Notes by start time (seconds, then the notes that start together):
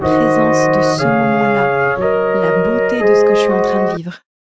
0.00 D#3 F#4 C5 D#5
0.97 C#3 G#4 C#5 F5
1.96 F#3 A#4 D#5
2.98 G#3 G#4 C5
3.49 F#4